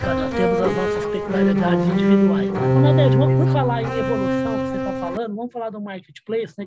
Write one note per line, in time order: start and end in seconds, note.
0.01 0.31 C4
0.31 0.63 A#3
0.66 1.30 G#3
1.30 1.59 G3
1.59 1.91 F3
1.92 2.56 G3
2.57 3.86 C3
3.87 5.16 C4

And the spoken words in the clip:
Cada, temos as nossas peculiaridades individuais, né? Nadete, por falar em evolução que você está falando, vamos falar do marketplace, né?